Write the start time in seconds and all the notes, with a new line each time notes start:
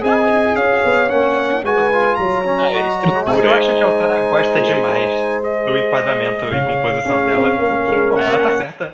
0.00 C4 G#4 D#5 G#5
0.54 C#4 C#5 F5
0.84 B3
1.08 A#3 C#4 F#5
1.63 G#3 F#4 B4 G#5
1.92 F4
2.15 F#3 C#5 A#5
2.44 C#4
2.73 F#4 D#5
3.00 C#5
3.25 G#3 D#4 C5 G#5
5.43 G#4 D#5
6.50 C#3 C#5 F5
7.04 C#4 G#4
7.34 C4
7.58 A#3 A#4
7.88 G#3
8.11 A#3 F#5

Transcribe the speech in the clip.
Não, ele fez um dump, todo mundo já viu ele fazendo antes, sabe? Não, é Eu, estrutura. eu acho que a autora gosta demais do enquadramento e composição dela. O que, bom, É. ela tá certa.